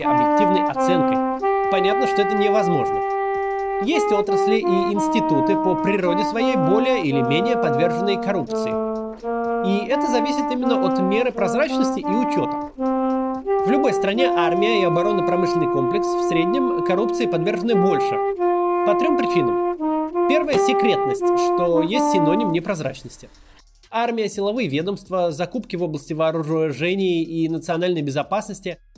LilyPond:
\new Staff \with { instrumentName = "saxophone" } { \time 4/4 \tempo 4 = 85 d'4 c'4 g'2~ | g'4. gis'8 g'8 f'8 dis'4~ | dis'8 d'8 c'4 ais2 | a4 ais4 d'4 c'4 |
ais8 c'8 d'4 c'4 g'4 | f'1~ | f'4 g'4 f'2 | dis'8 f'8 g'4 f'8. dis'16 d'4 | }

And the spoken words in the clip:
объективной оценкой. Понятно, что это невозможно. Есть отрасли и институты по природе своей более или менее подверженные коррупции– и это зависит именно от меры прозрачности и учета. В любой стране армия и оборонно-промышленный комплекс в среднем коррупции подвержены больше. По трем причинам. Первая– секретность, что есть синоним непрозрачности. Армия, силовые ведомства, закупки в области вооружений и национальной безопасности,